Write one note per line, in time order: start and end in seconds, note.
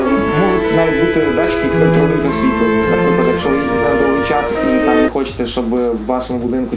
0.00 0.28 C#4
0.00 2.86 E4
0.00 1.16 A4
0.00 0.59 C#5
0.30 0.58 D4
0.58 1.70 E4
0.58 2.27 B4
1.20 2.29 G#4
1.72 2.28 E3
2.27 2.84 A3
2.27 3.41 A4
2.27 3.39 C5
2.85 3.40 F3
2.85 4.54 F4
3.40 4.52 A#3
3.40 4.81 A#4
3.40 4.52 D5
4.53 5.08 C4
4.53 5.08 D#4
4.53 5.08 D#5
4.81 5.08 A4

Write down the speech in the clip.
можуть навіть бути датчики, які контролюють освітленість. Наприклад, якщо ви їдете на довгий час і там не хочете, щоб в вашому будинку